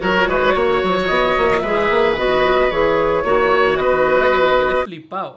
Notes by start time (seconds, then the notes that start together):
0.00 F#3 F#4 A#4 C#5
0.26 G#3 B4
0.53 A#3 C#5
0.83 F#3
1.06 B3 D#5
1.37 A#3
1.58 G#3 B4 E5
1.65 G#4
1.90 A#3
2.16 B3 F#4 D#5
2.70 E3 G#4 C#5
3.23 A#3 F#4 C#5
3.76 B3 B4 D#5